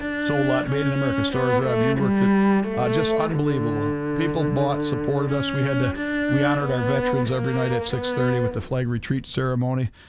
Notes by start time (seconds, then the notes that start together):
0.00 D4
0.66 C#4
1.32 B3
1.62 A3
1.98 G3
2.64 A3
3.33 D3
5.29 C#4
5.95 D4
6.60 B3
7.26 A#3
7.91 B3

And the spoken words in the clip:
sold a lot, made in America stores. Rob, you worked it. Uh, just unbelievable. People bought, supported us. We had to, we honored our veterans every night at 6:30 with the flag retreat ceremony.